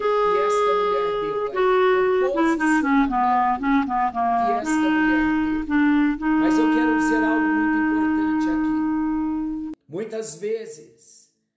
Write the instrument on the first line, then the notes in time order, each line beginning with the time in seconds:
clarinet
0.00 G#4
1.52 F#4
2.33 E4
2.57 D#4
2.81 C#4
3.07 B3
3.59 C#4
3.86 B3
4.12 A#3
4.62 D#4
5.66 D4
6.17 D#4